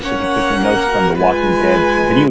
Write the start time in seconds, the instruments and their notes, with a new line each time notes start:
0.00 cello A#3, viola C#4, violin C#5 F#5
0.62 violin A#4
0.88 viola F#4
1.15 cello G#3, viola F4, violin B4 G#5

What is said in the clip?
should be taking notes from the Walking Dead video